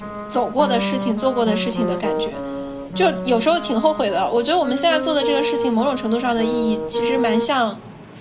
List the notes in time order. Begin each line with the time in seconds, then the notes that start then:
0.00 G#3
0.57 G3
1.15 G#3
1.44 F#3
1.73 F3
2.01 D#3
2.29 C#3
2.92 F#3
3.47 G#3
4.04 C#3
4.60 C#4
4.87 C4
5.19 A#3
5.75 G#3
6.36 D#3
6.91 A#3